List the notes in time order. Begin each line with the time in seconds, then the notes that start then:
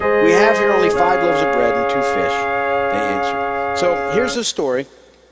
0.00 G#3 G#4 C5 D#5
0.92 C#4 C#5 F5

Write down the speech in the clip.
We have here only five loaves of bread and two fish, they answered. So here's the story,